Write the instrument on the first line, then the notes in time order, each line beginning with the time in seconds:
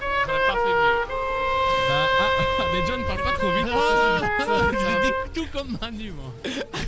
oboe
0.00 C#5
0.27 C5
0.53 A#4
1.08 C5
3.15 C#5
3.38 C5
3.70 A#4
4.20 G#4
4.46 A#4
4.72 C5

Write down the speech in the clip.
J'aurais pas fait mieux. Bah ah, ah, mais John parle pas trop vite. parce que ça Je dis tout comme Manu, moi.